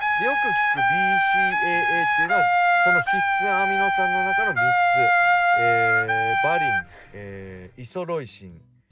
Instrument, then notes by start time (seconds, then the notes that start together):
trumpet
0.00 G#5
0.76 G5
1.51 G#5
2.29 F5
3.06 G5
4.55 F5
6.07 G5